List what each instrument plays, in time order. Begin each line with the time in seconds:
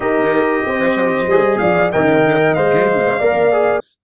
0.00 tuba D#4, trombone G4, horn A#4, trumpet D#5
0.65 tuba C4, horn C5
1.26 tuba G3, trombone G#4
1.58 tuba F3, horn D5, trumpet F5
1.92 tuba D#3, trombone A#4, horn D#5, trumpet G5
2.54 tuba G#3, trombone C5, trumpet F5
3.18 tuba A#3, trombone A#4, horn D5
3.52 trombone G#4